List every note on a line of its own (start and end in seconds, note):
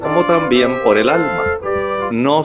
0.00 0.52 D4
0.00 0.54 F4
0.00 0.27 A4
0.00 0.51 D5
0.28 0.54 B4
0.51 0.79 C4
0.51 1.06 G4
0.51 1.59 C5
0.51 1.04 E5
0.80 1.06 A#3
1.06 1.60 A3
1.06 1.60 A4
1.06 1.60 F5
1.59 2.12 G3
1.59 2.00 G4
1.59 2.12 B4
1.59 2.12 D5
2.00 2.12 F4